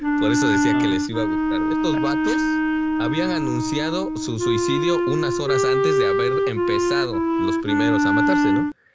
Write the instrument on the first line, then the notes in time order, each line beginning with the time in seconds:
clarinet
0.00 D4
1.10 D#4
4.36 F4
5.44 G4
6.53 F4
7.08 E4
7.64 D4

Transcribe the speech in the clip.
Por eso decía que ah. les iba a gustar. Estos vatos habían anunciado su suicidio unas horas antes de haber empezado los primeros a matarse, ¿no?